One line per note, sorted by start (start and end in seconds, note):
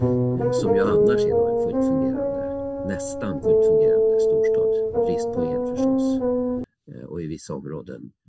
0.00 0.39 B2
0.39 0.61 B3
0.65 0.86 A#3
0.87 1.30 G#3
1.30 1.72 A#3
1.72 2.14 C4
2.14 3.42 C#4
3.43 4.93 A3
4.93 5.35 A#3
5.35 5.76 B3
5.76 6.19 C4
6.19 6.62 B3